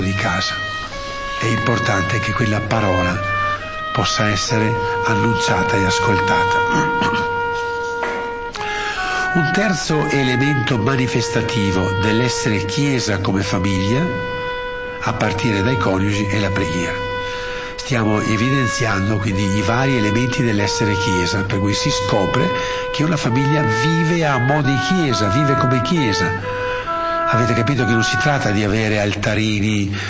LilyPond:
\new Staff \with { instrumentName = "oboe" } { \time 4/4 \tempo 4 = 67 dis''4 cis''2 c''8 d''8 | dis''4 ais'2.~ | ais'4. gis'8 fis'4 gis'4 | ais'2. b'4~ |
b'4 ais'4 b'2 | cis''4. b'4. ais'4 | b'2 a'4 gis'8 fis'8 | e'4 a'8 b'8 e'4 fis'4 | }